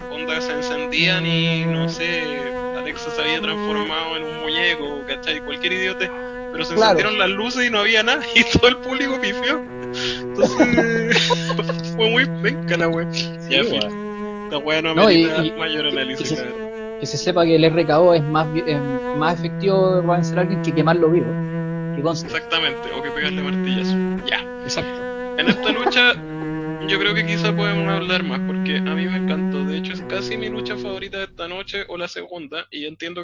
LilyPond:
\new Staff \with { instrumentName = "cello" } { \time 4/4 \tempo 4 = 62 b4 e4 b4 ais8 gis8 | ais4 b2. | ais4 b4 b,4 e4~ | e2 gis4 a4~ |
a2 ais4 b4 | e2. ais4 | fis4 b2 dis4 | e4 fis2 b,4 | }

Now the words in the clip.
Onda se encendían y no sé, Alexa se había transformado en un muñeco, ¿cachai? Cualquier idiote. Pero se Claro. encendieron las luces y no había nada y todo el público pifió. Entonces fue muy penca la wea. Sí, Ya. Esta no No, y- amerita y- mayor análisis. Que se sepa que el RKO es más, eh, más efectivo para vencer a alguien que quemarlo vivo. Que conste. Exactamente, o que pegarle martillazo. Ya. Exacto. En esta lucha, yo creo que quizá podemos hablar más, porque a mí me encantó. De hecho, es casi mi lucha favorita de esta noche o la segunda, y entiendo